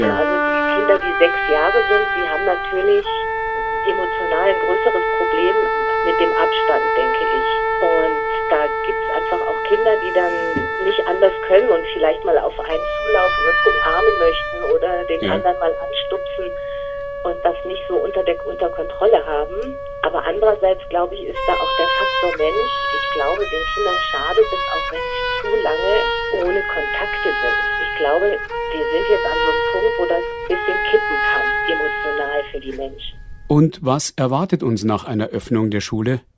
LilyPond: \new Staff \with { instrumentName = "oboe" } { \time 4/4 \tempo 4 = 59 d'4 g'2 a'4~ | a'1~ | a'1~ | a'8 d''2 cis''4.~ |
cis''1~ | cis''4 c''4 cis''4 dis''4 | cis''8 b'8 ais'4 gis'2 | ais'2 gis'2 | }